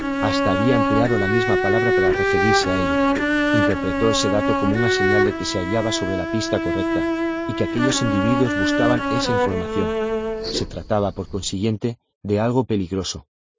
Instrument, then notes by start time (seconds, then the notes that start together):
cello
0.00 C#4
1.06 F#4
2.13 G4
2.63 C#4
3.18 D4
3.72 C#4
4.74 F#4
5.28 E4
7.78 D4
7.92 C#4
8.45 D4
8.98 C#4
9.24 B3
9.49 A3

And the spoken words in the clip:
Hasta había empleado la misma palabra para referirse a ella. Interpretó ese dato como una señal de que se hallaba sobre la pista correcta, y que aquellos individuos buscaban esa información. Se trataba, por consiguiente, de algo peligroso.